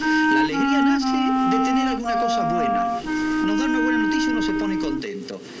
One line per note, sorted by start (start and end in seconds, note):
0.00 0.48 D#4
0.50 1.00 C#4
1.00 2.00 C4
2.02 3.02 A#3
3.03 5.00 D#4